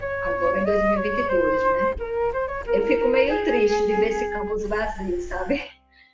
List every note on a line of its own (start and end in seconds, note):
0.00 0.64 C#5
0.64 0.96 D#5
0.96 1.28 C#5
1.28 1.94 C5
1.99 2.32 A#4
2.33 2.47 C5
2.47 2.63 C#5
2.66 3.28 A#4
3.28 4.60 G#4